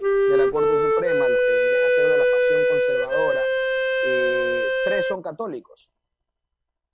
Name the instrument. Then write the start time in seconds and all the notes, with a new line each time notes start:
clarinet
0.00 G4
0.53 A4
1.03 B4
3.08 C5